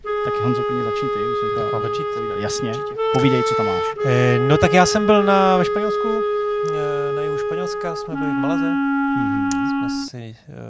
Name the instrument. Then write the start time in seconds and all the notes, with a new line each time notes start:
clarinet
0.04 G#4
2.95 A4
3.95 G#4
8.11 C#4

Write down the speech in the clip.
tak Honzo, klidně začni ty. My jsme tak mám začít? Povídali. Jasně, Určitě. povídej, co tam máš. Eh, no tak já jsem byl na, ve Španělsku, eh, na jihu Španělska, jsme byli v Malaze. Mm-hmm. Jsme si...